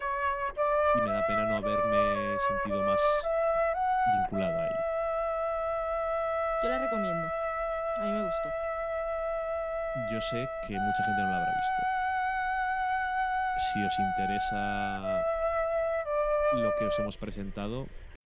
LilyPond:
\new Staff \with { instrumentName = "flute" } { \time 4/4 \tempo 4 = 112 cis''4 d''4 e''4 d''4 | cis''4 d''4 e''4 fis''4 | e''1~ | e''1~ |
e''1 | fis''1~ | fis''1 | e''2 d''2 | }